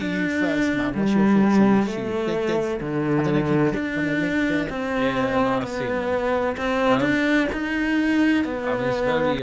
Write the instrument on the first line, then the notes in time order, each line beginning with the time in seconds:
cello
0.00 D4
0.94 G3
1.86 A3
2.80 D3
3.73 D4
4.69 C4
5.62 B3
6.57 C4
7.00 D4
7.52 D#4
8.44 B3